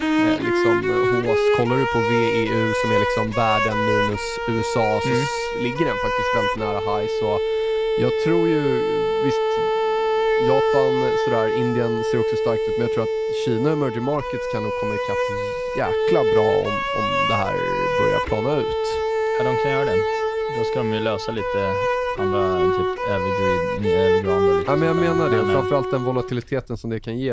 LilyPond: \new Staff \with { instrumentName = "violin" } { \time 4/4 \tempo 4 = 73 dis'8 f'8 fis'8 gis'8 ais'4 b'4 | cis''8 b'8 ais'2 b'4 | a'1~ | a'1~ |
a'4~ a'16 b'2 a'8.~ | a'16 cis''4 b'4 a'4.~ a'16~ | a'2 b'4 fis'4 | b'4 a'8 g'8 fis'2 | }